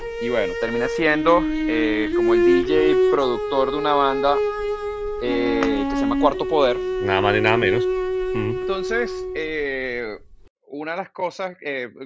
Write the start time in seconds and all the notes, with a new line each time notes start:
0.00 A#4
1.06 D#4
2.11 F4
2.65 F#4
3.18 G#4
5.25 C#4
6.32 F#4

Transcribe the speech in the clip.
Y bueno, terminé siendo eh, como el DJ productor de una banda eh, que se llama Cuarto Poder. Nada más ni nada menos. Entonces, una de las cosas,